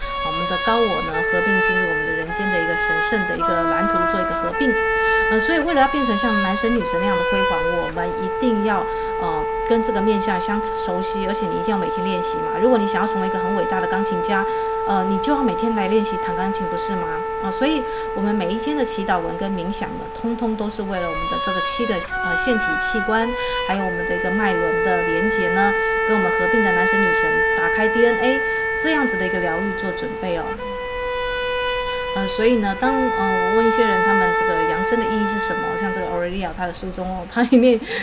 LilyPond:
\new Staff \with { instrumentName = "oboe" } { \time 4/4 \tempo 4 = 53 cis''4 a'4 gis'4 e'4 | a'4 cis''4 b'4 a'4~ | a'1~ | a'1~ |
a'2~ a'8 cis''4 fis'8~ | fis'8 b'8 a'2.~ | a'2. b'4~ | b'4 a'2. | }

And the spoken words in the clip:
我们的高我呢合并进入我们的人间的一个神圣的一个蓝图做一个合并，呃，所以为了要变成像男神女神那样的辉煌，我们一定要呃跟这个面相相熟悉，而且你一定要每天练习嘛。如果你想要成为一个很伟大的钢琴家，呃，你就要每天来练习弹钢琴，不是吗？啊、所以我们每一天的祈祷文跟冥想呢，通通都是为了我们的这个七个呃腺体器官，还有我们的一个脉轮的连接呢，跟我们合并的男神女神打开 DNA 这样子的一个疗愈做准备哦。呃，所以呢，当呃我问一些人，他们这个扬升的意义是什么？像这个 Aurelia 他的书中哦，他里面